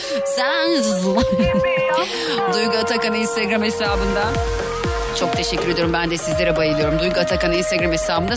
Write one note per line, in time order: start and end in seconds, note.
0.00 1.03 C#5
1.03 2.06 C5
2.09 6.20 A#4
6.20 8.23 D#5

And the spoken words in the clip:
Sen. Duygu Atakan Instagram hesabında. Çok teşekkür ediyorum. Ben de sizlere bayılıyorum. Duygu Atakan Instagram hesabında.